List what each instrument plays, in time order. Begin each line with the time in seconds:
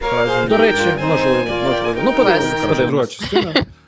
0.00 cello A#3, saxophone A#4, violin C#5, oboe F5
0.24 saxophone G#4, violin C5
0.46 cello D#4, saxophone G4, violin A#4, oboe G5
0.72 cello D4, saxophone F4
0.96 cello C4, saxophone D#4, violin C5, oboe G#5
1.45 cello A#3, saxophone F4, violin D5
1.70 oboe G5
1.83 oboe G#5
1.93 cello D#4, saxophone D#4, violin A#4, oboe G5
2.43 cello D#3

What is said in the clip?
Horizon, До речі, можливо, можливо. Ну, подивимось. Короче, друга частина.